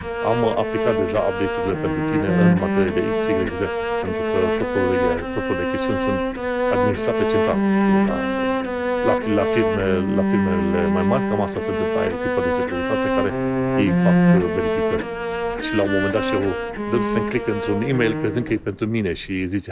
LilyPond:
\new Staff \with { instrumentName = "cello" } { \time 4/4 \tempo 4 = 104 ais4 a4 ais4 dis4 | f8 g8 a4 ais4 a4 | b4 c'2 b4 | a4 g4 c'4 b4 |
a4 g2. | a4 b4 c'4 c4 | f4 a4 ais4 dis'8 d'8 | c'8 ais8 gis4 ais4 dis4 | }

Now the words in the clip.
am aplicat deja update-urile pentru tine în materie de XYZ, pentru că tot felul de, tot felul de chestiuni sunt administrate central, știi, la, la, la, firme, la firmele mai mari, cam asta se întâmplă, ai echipă de securitate care ei fac verificări. Și la un moment dat și eu dă să-mi click într-un e-mail crezând că e pentru mine și zice,